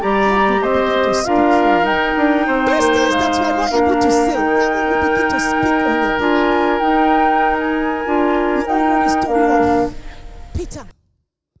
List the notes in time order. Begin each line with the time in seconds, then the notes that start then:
0.00 G3 G4 D5 A#5
0.61 C4 C5 D#5
1.24 D4 F4 A#4 F5
1.82 D#4 G5
2.16 D4
2.46 C4 C5
2.77 A#3
3.08 G#3 F5
3.70 A#3 D4 A#4
4.32 D#3 D#4 G5
5.57 D#4
6.18 D4 F4 G#5
6.79 D#4 G5
7.59 G#5
8.05 D4 F4
8.64 D#4 G5
9.26 A#3 D4 F5